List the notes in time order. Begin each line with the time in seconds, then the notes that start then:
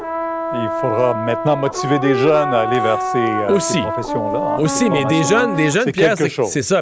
0.00 E4
1.74 F#4
2.01 G4
2.31 F#4
3.46 E4
4.06 D4
4.60 C#4